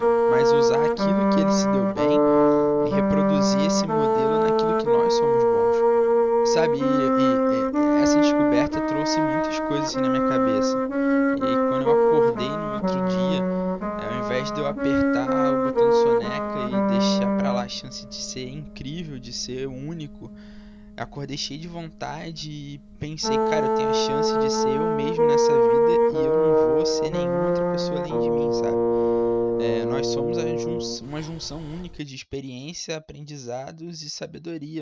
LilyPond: \new Staff \with { instrumentName = "bassoon" } { \time 4/4 \tempo 4 = 62 ais4 g4 d4 g4 | a4 ais2 c'4 | d'4 dis'4~ dis'16 c'4 cis'8 c'16~ | c'16 ais8 gis8 fis4 gis4 cis'8 c'16~ |
c'16 ais8 gis8 g4 gis4.~ gis16~ | gis1 | a2 ais4 dis4 | f4 ais,2. | }